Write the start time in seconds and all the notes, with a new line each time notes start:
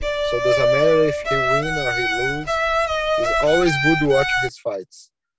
0.02 D5
1.24 E5
1.62 F#5
2.46 E5
2.86 D#5
3.24 E5
3.47 F#5
3.65 G5
4.09 F#5